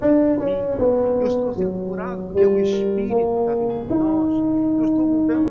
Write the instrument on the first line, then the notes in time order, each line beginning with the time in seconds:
tuba
0.01 D4
0.39 C#4
0.78 B3
1.56 F#3
2.33 G3
3.09 A#3
3.90 D#4